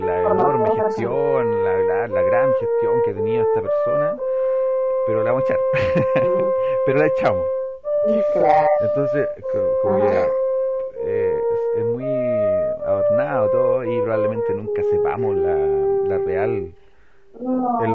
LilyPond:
\new Staff \with { instrumentName = "horn" } { \time 4/4 \tempo 4 = 115 a'2 ais'2 | c''4 ais'4 a'4 d''4 | c''1~ | c''2. d''4~ |
d''2 c''2~ | c''4 ais'2 dis''4~ | dis''8 d''4 c''4 b'8 c''8 ais'8 | gis'4 g'2. | }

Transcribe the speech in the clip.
la enorme gestión, la, la, gran gestión que ha tenido esta persona, pero la vamos a echar, pero la echamos. Entonces, como que eh, es, muy adornado todo y probablemente nunca sepamos la, la real, el